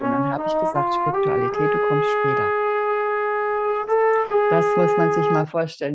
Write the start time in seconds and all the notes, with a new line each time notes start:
0.00 C#4
0.37 D#4
0.74 F4
1.13 G4
1.52 G#4
3.87 A4
4.30 G#4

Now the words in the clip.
Und dann habe ich gesagt, Spiritualität, du kommst später. Das muss man sich mal vorstellen.